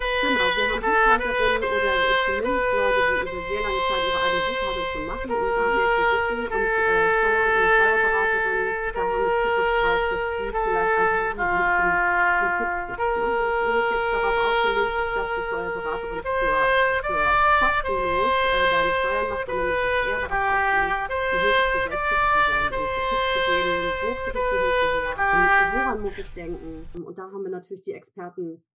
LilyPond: \new Staff \with { instrumentName = "oboe" } { \time 4/4 \tempo 4 = 74 b'4 a'8 b'8 c''4 b'4 | c''2~ c''8 ais'4. | a'2. ais'4~ | ais'4 a'4 f'2 |
ais'1 | c''4 d''4 c''2 | b'4 g'4 c''4 d''4 | c''2 b'4 g'4 | }